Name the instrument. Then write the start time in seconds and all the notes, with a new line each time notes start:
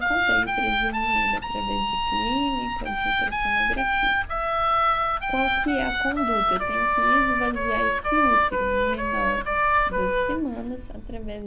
oboe
0.00 F5
0.46 G5
0.92 A5
1.41 A#5
2.85 G5
3.30 G#5
3.76 G5
4.29 E5
5.21 G5
5.67 F#5
6.15 E5
6.59 D5
7.54 C#5
8.04 D5
8.51 B4
8.97 C#5
9.45 D5
9.91 B4